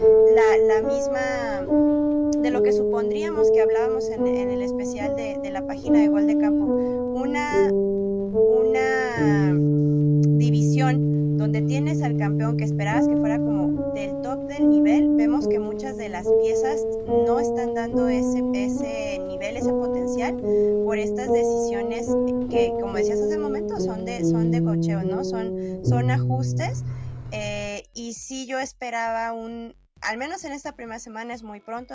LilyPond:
\new Staff \with { instrumentName = "tuba" } { \time 4/4 \tempo 4 = 72 a4 cis'4 d'4 gis4 | a4 b4 cis'4 d'4 | b4 g4 a4 d4~ | d2.~ d8 d'8~ |
d'8 cis'4 d'4 gis4 a8~ | a8 ais4 b4 cis'4 b8~ | b8 gis4 ais4 b8 ais8 gis8~ | gis8 fis8 e4 fis4 b,4 | }